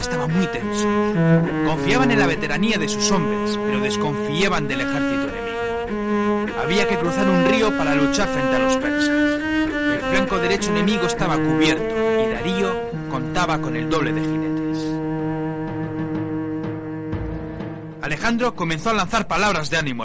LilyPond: \new Staff \with { instrumentName = "cello" } { \time 4/4 \tempo 4 = 102 b8 ais8 gis4 e8 dis8 cis4 | gis1 | cis'4 ais4 gis4 ais4 | c'4 cis'4 c'4 d'4 |
dis'8 d'8 c'8 ais8 gis8 ais8 dis4 | a4 ais4 dis2~ | dis1~ | dis1 | }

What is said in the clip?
estaban muy tensos. Confiaban en la veteranía de sus hombres, pero desconfiaban del ejército enemigo. Había que cruzar un río para luchar frente a los persas. El flanco derecho enemigo estaba cubierto y Darío contaba con el doble de jinetes. Alejandro comenzó a lanzar palabras de ánimo